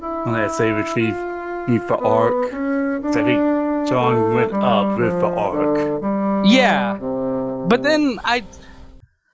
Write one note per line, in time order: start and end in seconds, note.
0.00 0.99 E4
0.99 1.98 F4
1.98 2.48 B3
2.51 3.01 C#4
3.01 3.99 D4
3.99 4.49 A3
4.50 4.99 G3
4.99 5.49 F3
5.50 6.00 D3
6.00 6.98 G3
6.98 7.98 C3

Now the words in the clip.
that saber chief beneath the ark. So I think John went up with the ark. yeah. But then I